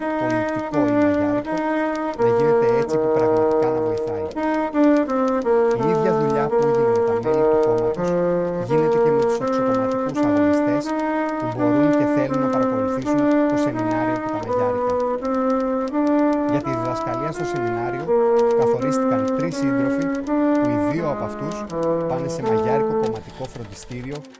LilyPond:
\new Staff \with { instrumentName = "bassoon" } { \time 4/4 \tempo 4 = 83 dis'4 d'4 dis'4 ais4 | dis2 dis'8 d'8 c'8 ais8 | a4 ais4 dis4 f4 | ais4 c'4 d'4 dis'4 |
d'4 c'4 d'4 dis'4 | b4 c'4 d'4 e'4 | f'4 ais4 c'4 cis'4 | d'4 gis4 e4 a4 | }